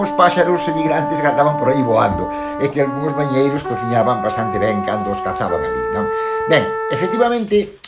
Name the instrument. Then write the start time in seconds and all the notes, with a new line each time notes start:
trombone
0.00 D4
2.73 C#4
3.63 F#4
5.48 A4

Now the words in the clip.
os páxaros emigrantes que andaban por aí voando, e que algúns bañeiros cociñaban bastante ben cando os cazaban ali, non? Ben, efectivamente,